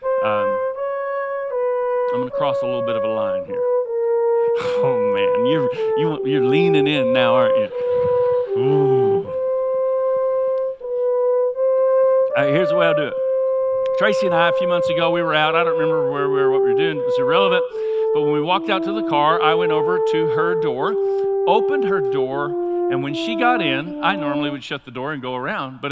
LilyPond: \new Staff \with { instrumentName = "horn" } { \time 4/4 \tempo 4 = 78 c''4 cis''4 b'4 cis''4~ | cis''8 b'8 ais'4 b'4. a'8 | g'4 c''4 b'4 g'4 | c''2 b'4 c''4 |
d''4 c''2. | b'4 g'4 b'4 a'4 | e'4 a'2 g'4~ | g'4 f'4 e'4 d'4 | }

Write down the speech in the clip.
um, I'm going to cross a little bit of a line here. Oh man, you're, you, you're leaning in now, aren't you? Ooh. Here's the way I'll do it. Tracy and I, a few months ago, we were out. I don't remember where we were, what we were doing. It was irrelevant. But when we walked out to the car, I went over to her door, opened her door, and when she got in, I normally would shut the door and go around, but